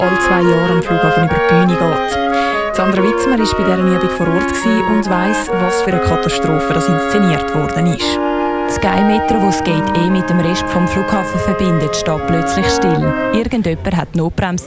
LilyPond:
<<
  \new Staff \with { instrumentName = "flute" } { \time 4/4 \tempo 4 = 143 cis''2 f''4 g''4 | gis''8 g''8 f''4 dis''4 cis''4 | dis''4 gis''2 ais''4 | gis''4 fis''2 f''4~ |
f''2. gis''4~ | gis''4 g''2 ais''4 | gis''2. dis''4~ | dis''4 f''4 fis''4 dis''4 | }
  \new Staff \with { instrumentName = "oboe" } { \time 4/4 gis'4 ais'4 c''4 cis''4 | dis''4. cis''4 c''8 cis''8 c''8 | ais'4 dis''4 cis''2 | c''4 cis''4 dis''4 cis''4~ |
cis''2. ais'4~ | ais'1 | c''1~ | c''4 cis''2 c''4 | }
  \new Staff \with { instrumentName = "clarinet" } { \time 4/4 f'4. fis'8 gis'4 ais'4 | gis'2~ gis'8 fis'8 f'4 | fis'2 f'4 fis'8 f'8 | dis'4 ais'4 gis'2~ |
gis'2. f'4~ | f'4 dis'2.~ | dis'2. gis'4~ | gis'2 cis'4 dis'4 | }
  \new Staff \with { instrumentName = "bassoon" } { \time 4/4 cis'8 c'8 ais4 gis4 ais4 | c'4 cis'4 gis4 ais4 | dis'8 cis'8 c'4 cis'4 fis4 | gis4 ais4 c'4 cis'4~ |
cis'2. d'4~ | d'4 dis'2 g4 | gis1~ | gis4 cis'4 ais4 c'4 | }
>>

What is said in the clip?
alle zwei Jahre am Flughafen über die Bühne geht. Sandra Witzmer war bei dieser Übung vor Ort und weiss, was für eine Katastrophe das inszeniert worden ist. Das Sky-Metro, das das Gate E mit dem Rest vom Flughafen verbindet, steht plötzlich still. Irgendjemand hat die Notbremse